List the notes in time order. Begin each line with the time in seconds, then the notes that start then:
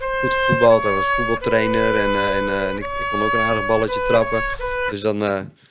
0.00 C5
0.69 C#5
1.41 B4
2.80 C#5
3.87 B4
4.20 C#5
4.59 B4